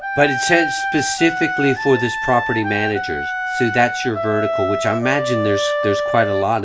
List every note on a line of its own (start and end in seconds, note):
0.00 1.17 G5
1.17 1.75 F#5
1.75 2.63 A5
2.63 2.93 G5
2.93 4.11 F#5
4.13 5.01 E5
5.01 6.44 D5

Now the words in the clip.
But it says specifically for this property managers. So that's your vertical, which I imagine there's there's quite a lot